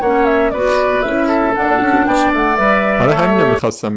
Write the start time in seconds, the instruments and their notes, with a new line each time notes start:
0.00 bassoon A#3, clarinet C#4, oboe C#5, flute F#5
0.25 flute E5
0.50 bassoon B3, clarinet F#4, oboe B4, flute D5
1.01 bassoon C#4, clarinet E4, flute E5
1.27 oboe A4
1.53 clarinet D4, bassoon D4, flute F#5
1.81 bassoon C#4
2.06 bassoon B3, oboe D5, flute G5
2.33 bassoon A3, flute F#5
2.56 bassoon G3, clarinet B4, flute E5
3.07 bassoon A3, clarinet A4, oboe C#5
3.35 clarinet G4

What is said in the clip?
بود. این شور شور حالی که داشتن. آره همین رو می‌خواستم